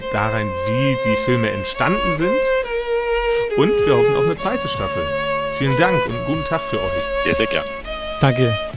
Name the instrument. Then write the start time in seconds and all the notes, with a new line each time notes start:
violin
0.00 C5
1.74 C#5
2.20 C5
2.63 A#4
3.49 G#4
4.37 C#5
5.65 B4
6.09 C#5
7.84 D#5